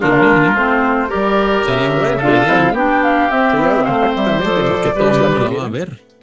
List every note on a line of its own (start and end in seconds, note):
0.00 0.53 A#3
0.00 0.56 D4
0.00 1.08 F4
0.00 0.55 A#4
0.53 1.08 A3
0.53 1.07 C4
0.53 1.10 C5
1.07 2.18 G4
1.07 2.17 A#4
1.07 1.65 D5
1.14 1.63 G3
1.63 2.18 C#3
1.63 2.20 E5
2.17 2.47 D4
2.17 2.45 F4
2.17 2.72 A4
2.17 2.75 F5
2.45 2.73 C4
2.45 2.72 E4
2.73 3.28 B3
2.73 3.30 D4
2.73 3.83 G4
2.73 3.03 G5
3.03 3.30 F5
3.30 4.40 C4
3.30 3.56 C4
3.30 3.84 E5
3.56 3.83 B3
3.84 4.15 A3
3.84 4.94 C5
3.84 4.12 F5
4.15 4.42 G3
4.15 4.39 E5
4.39 4.95 F3
4.39 4.95 A4
4.39 5.49 D5
4.95 5.49 G3
4.95 5.49 G4
4.95 5.49 B4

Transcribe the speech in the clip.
también, ¿eh? Sería una buena idea. Sería exactamente, ¿no? que todo el mundo la, va a ver.